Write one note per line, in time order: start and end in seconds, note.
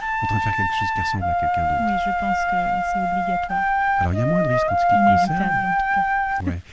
0.00 1.17 A5
1.20 3.48 F5
3.48 4.07 G5
4.13 4.68 D#5
4.68 5.26 F5
5.26 6.41 G5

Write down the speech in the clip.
en train de faire quelque chose qui ressemble à quelqu'un d'autre Oui, je pense que c'est obligatoire. Alors il y a moins de risques en ce qui te concerne. Inévitable, en tout cas. Ouais.